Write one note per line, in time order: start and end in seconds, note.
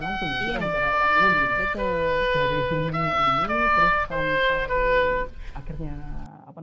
0.00 0.58 F#5
0.60 1.77 D5
1.77 2.92 B4
2.92 3.48 E5
3.48 4.06 D5
4.10 4.68 C5
4.68 5.26 B4